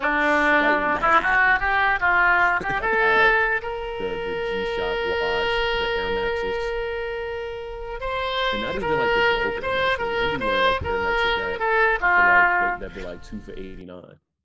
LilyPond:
\new Staff \with { instrumentName = "oboe" } { \time 4/4 \tempo 4 = 150 d'2~ d'8 e'8 fis'4 | g'4 f'4. g'8 a'4~ | a'4 ais'2.~ | ais'1~ |
ais'1 | c''2 ais'2 | c''4 ais'4 c''4 ais'4~ | ais'4 a'4 f'2 | }